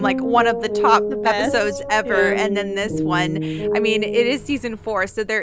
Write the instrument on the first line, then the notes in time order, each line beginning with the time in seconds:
tuba
0.00 C4
0.36 A#3
0.67 G#3
1.43 C#4
2.12 G3
2.89 D#3
3.58 G#3